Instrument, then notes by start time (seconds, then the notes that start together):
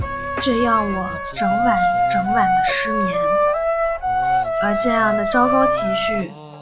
flute
0.01 C#5
1.36 F5
2.23 F#5
2.68 C#5
3.12 D5
3.53 E5
4.00 F#5
4.43 E5
5.32 D5
5.77 E5